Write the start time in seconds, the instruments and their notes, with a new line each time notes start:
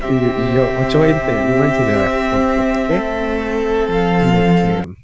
0.00 cello C3, viola C4, violin G4 E5
1.95 cello C4
2.89 cello A3, violin A4
3.87 cello F3, violin F5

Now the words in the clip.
Y, yo, 820, no manches, de a ver, pum, le piqué. Y de que,